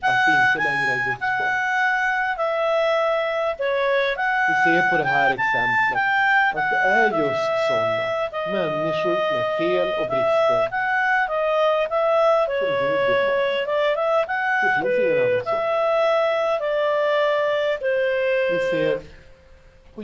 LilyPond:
\new Staff \with { instrumentName = "clarinet" } { \time 4/4 \tempo 4 = 101 fis''4 gis''4 fis''2 | e''2 cis''4 fis''4~ | fis''8 g''8 a''4 g''4 fis''4 | e''2 dis''2~ |
dis''4 e''4 fis''4 dis''4 | e''4 cis''2 d''8 e''8 | fis''4 b'4 e''2 | d''2 c''2 | }